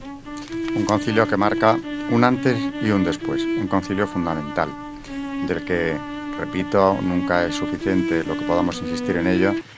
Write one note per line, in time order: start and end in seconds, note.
0.00 0.22 C#4
0.25 0.48 D4
0.49 0.91 E4
0.91 1.37 D4
1.39 1.83 E4
1.83 2.28 D4
2.32 2.72 C#4
2.72 3.17 D4
3.21 3.66 E4
3.66 5.03 D4
5.06 5.50 C#4
5.50 6.87 D4
6.87 7.32 C#4
7.32 7.77 D4
7.80 8.24 E4
8.24 8.70 D4
8.72 9.18 B3
9.18 9.61 E4